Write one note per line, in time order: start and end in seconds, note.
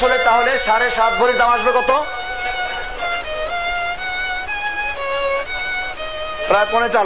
0.01 0.51 F5
0.51 0.99 F#5
0.99 1.23 F5
1.23 1.47 F#5
1.50 1.99 G#5
2.02 2.98 F#5
2.98 3.23 F5
3.24 3.48 D#5
3.48 3.97 F5
3.97 4.46 F#5
4.47 4.95 G#5
4.95 5.45 C#5
5.45 5.95 F#5
5.96 6.94 D#5